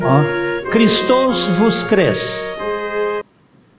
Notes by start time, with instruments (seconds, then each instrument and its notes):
0.00 tuba A#3, viola F4, trumpet A#4, clarinet C#5
0.62 tuba G#3, viola F#4, trumpet C5, clarinet D#5
1.00 tuba F#3
1.26 tuba F3, viola G#4, trumpet C#5, clarinet F5
1.91 tuba F#3, viola A#4, clarinet D#5
2.57 tuba G#3, viola G#4, trumpet C5